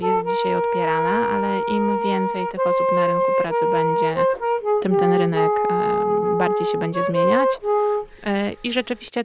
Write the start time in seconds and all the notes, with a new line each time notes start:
0.00 A4
0.23 A#4
2.56 C5
3.47 A#4
4.13 C5
4.39 A#4
4.60 G#4
4.86 G4
5.30 G#4
6.91 C#5
7.11 C5
7.61 G#4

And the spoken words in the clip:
jest dzisiaj odpierana, ale im więcej tych osób na rynku pracy będzie, tym ten rynek bardziej się będzie zmieniać. E, I rzeczywiście